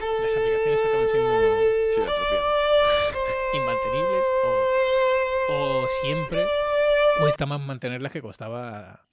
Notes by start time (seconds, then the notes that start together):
0.00 A4
2.06 D5
3.13 C5
6.33 D5